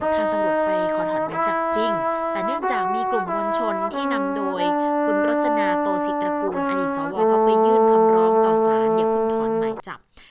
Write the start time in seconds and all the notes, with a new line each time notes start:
0.00 D#4
1.32 E4
2.61 F#4
3.27 E4
3.91 C#4
4.56 D4
6.52 C#4
7.14 A3